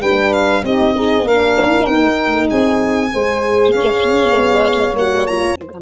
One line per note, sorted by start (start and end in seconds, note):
0.00 0.62 G3
0.00 0.65 D4
0.00 0.62 B4
0.00 0.32 G5
0.32 0.63 F5
0.63 1.24 C4
0.63 0.95 D#4
0.63 0.93 G4
0.63 1.27 D#5
0.93 1.24 D#4
0.93 1.26 G#4
1.24 1.86 A#3
1.24 1.86 D4
1.24 2.47 A#4
1.24 1.85 F5
1.85 3.10 D#4
1.85 2.49 D#4
1.85 2.47 G5
2.47 3.13 C4
2.47 3.09 G#4
2.47 3.71 G#5
3.12 3.74 G#3
3.12 4.98 G#4
3.12 3.74 C5
3.71 4.36 C#4
3.71 5.56 C#5
3.71 4.95 F5
4.36 4.93 B3
4.93 5.55 A#3
4.93 5.27 F#4
4.93 5.26 F#5
5.26 5.56 F4
5.26 5.56 A#5